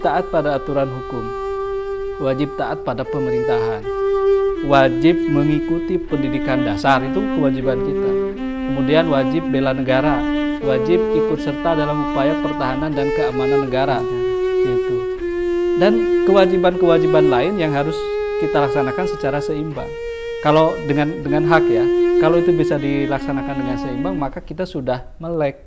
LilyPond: \new Staff \with { instrumentName = "viola" } { \time 4/4 \tempo 4 = 79 g'1 | a'4 g'4 e'2 | d'4 c'4 g4 c'4~ | c'4 d'4 a4 d'4~ |
d'4 a'8 gis'8 fis'2 | f'2 fis'4 gis'4~ | gis'2 ais'2 | f'2 dis'8 cis'4. | }